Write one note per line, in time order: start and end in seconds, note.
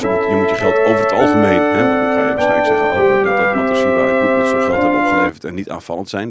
0.00 0.59 C#4
0.00 0.59 E4
0.00 0.59 A4
0.00 1.19 E5
0.59 1.19 A3
0.59 2.36 A4
0.59 1.18 C#5
1.19 1.77 D4
1.19 2.93 D5
1.19 2.36 F#5
1.77 2.36 C4
2.37 2.64 B3
2.37 2.95 D4
2.37 3.25 G5
2.64 2.93 A3
2.93 3.53 G3
2.93 4.72 G4
2.93 3.22 C5
3.25 3.55 B4
3.25 3.54 F5
3.53 4.71 C4
3.53 5.02 C5
3.53 4.71 E5
4.71 5.29 D4
4.71 5.29 F4
4.71 5.29 F5
5.02 5.29 B4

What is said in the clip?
Je moet, je moet je geld over het algemeen, hè, want nu ga je waarschijnlijk zeggen over dat, dat Matosiwa en Goedmondson geld hebben opgeleverd en niet aanvallend zijn.